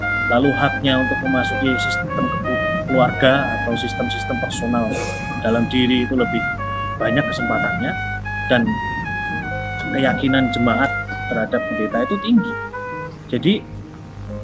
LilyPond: \new Staff \with { instrumentName = "trumpet" } { \time 4/4 \tempo 4 = 146 f''4 g''4 gis''4 g''4 | f''4 cis''4 dis''4 f''8 fis''8 | gis''4 g''2 gis''4~ | gis''2. f''4 |
cis''4 dis''4 f''4 fis''4 | gis''4 ais''4 gis''4 fis''4~ | fis''4 f''2 fis''4 | dis''4 cis''4 ais'4 b'4 | }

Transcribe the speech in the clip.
Lalu haknya untuk memasuki sistem ke- keluarga atau sistem-sistem personal dalam diri itu lebih banyak kesempatannya dan keyakinan jemaat terhadap pendeta itu tinggi. Jadi